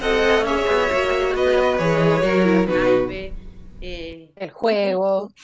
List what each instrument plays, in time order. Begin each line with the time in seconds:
0.00 cello C4, viola A4, violin D#5 F#5
0.42 cello C#4, viola G#4, violin C#5 E5
0.67 cello B3
0.92 cello A#3, viola F#4
1.34 cello B3, violin B4 D#5
1.78 cello E3, viola G#4, violin C#5
2.21 cello F#3, viola F#4, violin A#4
2.44 viola E4
2.66 cello B2, viola D#4, violin F#4 B4